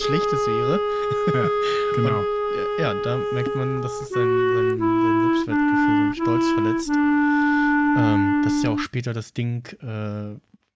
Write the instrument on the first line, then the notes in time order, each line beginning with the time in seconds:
clarinet
0.00 G#4
4.10 F#4
4.76 E4
5.46 D4
6.15 E4
6.84 D4